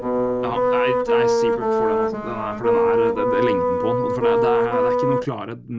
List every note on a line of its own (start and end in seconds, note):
0.00 0.52 B2
0.52 1.04 B3
1.06 1.58 A#3
1.59 2.11 A3
2.11 2.62 G#3
2.62 3.14 A#3
3.14 4.19 B3
4.20 4.69 A#3
4.69 5.21 B3